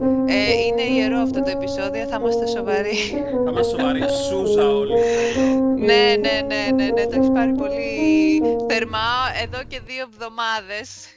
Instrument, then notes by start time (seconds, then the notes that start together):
tuba
0.00 C4
0.46 A#3
0.87 C4
1.34 C#4
2.21 A#3
2.65 G#3
3.12 C#4
3.32 B3
3.55 A#3
3.76 C4
3.99 C#4
4.42 G#3
4.89 A#3
5.34 C4
5.80 G#3
6.21 C#4
6.65 C4
6.88 A#3
7.13 C4
7.56 C#4
7.96 D#4
8.40 A#3